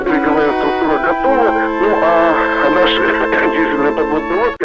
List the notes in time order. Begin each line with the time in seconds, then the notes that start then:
0.00 C#4 E4 F#5
0.07 B4
0.45 D#4 F#4
0.84 E4 G5
1.24 A3 C5
1.67 A5
4.16 C#5